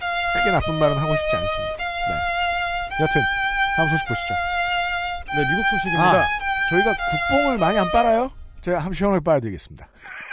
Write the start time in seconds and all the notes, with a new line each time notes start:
0.00 F5
0.60 D#5
1.78 F5
2.89 G5
4.05 F5
5.27 G5
5.84 G#5
6.39 G5
6.98 F5
7.58 D#5